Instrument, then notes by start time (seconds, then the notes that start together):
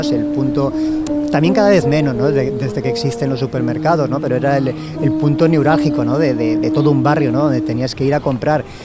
tuba
0.00 D4
0.69 D#4
1.06 D4
1.43 C4
1.80 A#3
2.12 G#3
2.82 A#3
3.52 D#3
4.95 D#4
5.66 D4
6.35 D#4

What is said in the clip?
Es el punto también cada vez menos, ¿no? desde que existen los supermercados, ¿no? pero era el, punto neurálgico ¿no? De, todo un barrio, ¿no? donde tenías que ir a comprar.